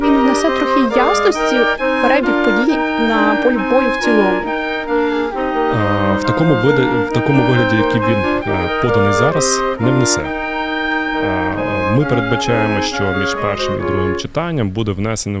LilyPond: <<
  \new Staff \with { instrumentName = "oboe" } { \time 4/4 \tempo 4 = 135 dis''2 f''4 g''4 | gis''4 f''4 g''2 | gis''2 g''4 f''4 | dis''2 f''2 |
g''2 gis''4 g''4 | f''4 dis''4 f''4 g''4~ | g''2 gis''4 f''4 | gis''4 f''4 dis''4 cis''4 | }
  \new Staff \with { instrumentName = "flute" } { \time 4/4 ais'4 c''4 d''4 dis''8 d''8 | c''4 ais'2. | c''4 ais'2~ ais'8 gis'8 | g'4 c''2 ais'4~ |
ais'4 c''2 ais'8 dis''8 | d''4 c''4 ais'2~ | ais'2 c''4 gis'4~ | gis'4. cis''4 c''8 gis'4 | }
  \new Staff \with { instrumentName = "clarinet" } { \time 4/4 g'2 gis'4 ais'4 | dis'4 f'4 dis'2~ | dis'4 f'4 dis'4 d'4 | dis'2. d'4 |
dis'2~ dis'8 f'8 g'16 gis'16 ais'8~ | ais'8 gis'8 g'4 f'4 dis'4~ | dis'2. cis'4 | dis'4 cis'8 gis'4 fis'8 f'4 | }
  \new Staff \with { instrumentName = "bassoon" } { \time 4/4 dis'8 d'8 c'4 ais8 gis8 dis'4 | c'4 d'4 dis'4 d'4 | c'4 d'4 dis'4 ais4 | c'8 ais8 gis8 g8 gis8 f8 ais4 |
dis'8 d'8 c'8 ais8 c'8 d'8 dis'4 | ais4 c'4 d'4 dis'4~ | dis'4 dis4 gis4 cis'4 | c'4 cis'4 gis4 cis4 | }
>>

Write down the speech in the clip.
він внесе трохи ясності в перебіг подій на полі бою в цілому? Е, в такому виді, в такому вигляді, який він е, поданий зараз, не внесе. Е, ми передбачаємо, що між першим і другим читанням буде внесено